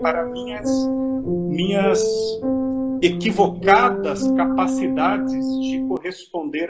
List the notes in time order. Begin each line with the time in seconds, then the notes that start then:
0.00 B3
0.63 C4
1.26 F3
1.81 A3
2.42 C4
3.01 F3
3.62 G3
4.19 C4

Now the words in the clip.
para minhas minhas equivocadas capacidades de corresponder